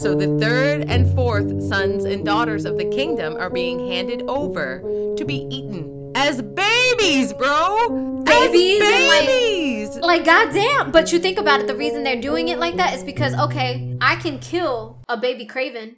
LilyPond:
\new Staff \with { instrumentName = "tuba" } { \time 4/4 \tempo 4 = 137 d2 fis,4 g,4 | g4 dis4 gis4 ais4 | b2 fis4 gis4 | cis1 |
cis'2 c'4 ais4 | gis4 cis'2. | cis4 fis4 gis4 ais4 | b4 fis4 b,2 | }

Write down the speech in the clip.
So the third and fourth sons and daughters of the kingdom are being handed over to be eaten as babies, bro. Babies as and like babies. like goddamn. But you think about it, the reason they're doing it like that is because okay, I can kill a baby craven.